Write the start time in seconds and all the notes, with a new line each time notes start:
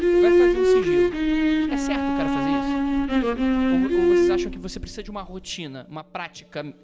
0.00 F4
0.55 F#4
0.84 F4
1.12 D#4
1.68 C#4
3.08 C4
3.22 A#3
3.36 C4
3.89 F4